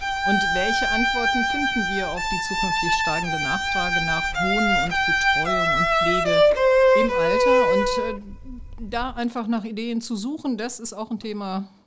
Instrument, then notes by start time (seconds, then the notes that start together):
violin
0.00 G5
2.16 A5
3.24 G5
4.34 F5
4.90 G5
5.44 E5
6.25 D5
6.56 C5
7.08 B4